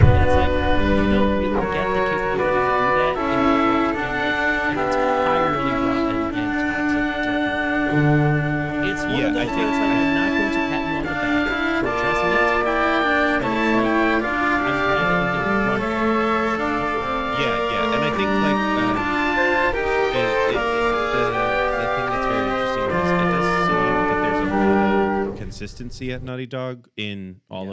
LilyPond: <<
  \new Staff \with { instrumentName = "oboe" } { \time 4/4 \tempo 4 = 76 b'2 cis''4 d''4 | e''4 fis''4 e''2 | fis''1 | a''2 f''4 a''4 |
g''4 a''8 g''8 f''2 | e''4 f''2 ais''4 | a''4 g''4 f''4 g''8 f''8 | dis''4 d''2 ais'4 | }
  \new Staff \with { instrumentName = "flute" } { \time 4/4 fis'4 b'4 ais'4 b'4 | a'2 g'4 a'4~ | a'1~ | a'2. d''4~ |
d''4 cis''4 d''2 | cis''4 d''2.~ | d''8 c''8 ais'8 c''8 d''2~ | d''8 c''4 ais'8 a'4 g'4 | }
  \new Staff \with { instrumentName = "cello" } { \time 4/4 d'2 fis'2 | e'4 d'4 b4 e'4 | d'1 | e'2 d'8 e'8 f'4 |
e'8 d'8 e'4 f'8 g'8 a'4~ | a'2 ais'4 d'8 dis'8 | f'4 g'8 a'8 ais'8 gis'8 g'4~ | g'4 f'4 d'2 | }
  \new Staff \with { instrumentName = "double bass" } { \time 4/4 b4 g4 fis4 b4 | cis'4 d'2 cis'4 | d'2 d4 d'4 | cis'2 d'4 ais4~ |
ais4 a4 d'4 f8 g8 | a4 d'8 c'8 ais8 a8 g4 | d'4 dis'4 ais4 b4 | c'4 f4 fis4 g4 | }
>>